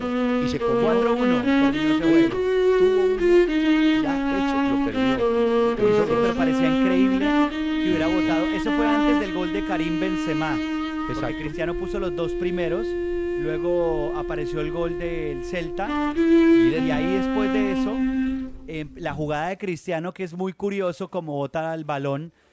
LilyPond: \new Staff \with { instrumentName = "viola" } { \time 4/4 \tempo 4 = 104 b4 ais4 b8 cis'8 dis'8 e'8 | fis'4. f'8 dis'4 cis'4~ | cis'8 c'8 ais4 gis8 ais8 c'4~ | c'8 d'8 dis'2 d'4 |
dis'1 | f'1~ | f'2.~ f'8 d'8 | e'4 c'2. | }